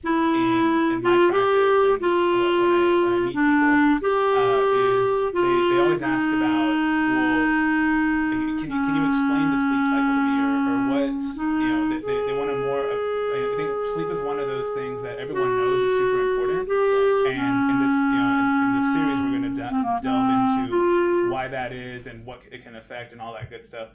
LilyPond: \new Staff \with { instrumentName = "clarinet" } { \time 4/4 \tempo 4 = 90 e'4. f'8 g'4 f'4~ | f'4 d'4 g'2 | f'4 dis'2.~ | dis'4 cis'2.~ |
cis'4 dis'4 gis'2~ | gis'2. fis'4~ | fis'4 g'4 cis'2~ | cis'4. c'16 ais16 c'4 f'4 | }